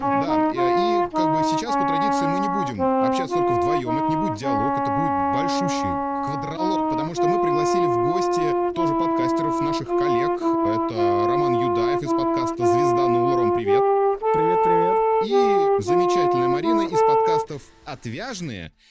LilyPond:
\new Staff \with { instrumentName = "saxophone" } { \time 4/4 \tempo 4 = 110 cis'8 dis'8 f'4 dis'4 cis'4~ | cis'4 c'4 f'4 dis'4 | cis'1 | dis'4 f'2. |
e'2 f'4 e'4 | f'2 e'4 f'4~ | f'4 g'4 a'2 | g'4 f'4. e'8 a'4 | }